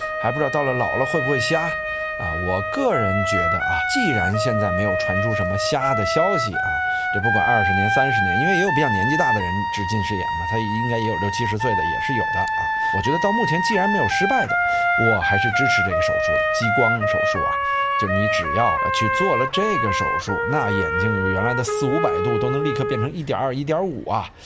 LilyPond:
\new Staff \with { instrumentName = "trumpet" } { \time 4/4 \tempo 4 = 83 dis''1 | e''4 fis''4 dis''2 | e''4 fis''4 g''2 | a''4 ais''2. |
a''2 ais''4 a''8 g''8 | f''4 g''8 f''8 dis''4 f''8 dis''8 | cis''4 dis''8 cis''8 c''4 cis''8 c''8 | ais'2 gis'2 | }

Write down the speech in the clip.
还不知道到了老了会不会瞎啊？我个人觉得啊，既然现在没有传出什么瞎的消息啊，这不管二十年、三十年，因为也有比较年纪大的人治近视眼嘛，他应该也有六七十岁的也是有的啊。我觉得到目前既然没有失败的，我还是支持这个手术的激光手术啊。就你只要去做了这个手术，那眼睛由原来的四五百度都能立刻变成一点二、一点五啊！